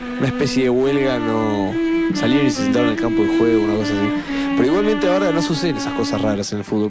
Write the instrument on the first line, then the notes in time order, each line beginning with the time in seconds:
viola
0.00 B3
0.85 D4
1.71 E4
2.14 D4
2.55 C4
2.75 D4
2.95 E4
3.80 D4
4.27 C#4
4.67 D4
5.51 C#4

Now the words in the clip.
una especie de huelga, no. Salieron y se sentaron en el campo de juego, una cosa así. Pero igualmente ahora no suceden esas cosas raras en el fútbol.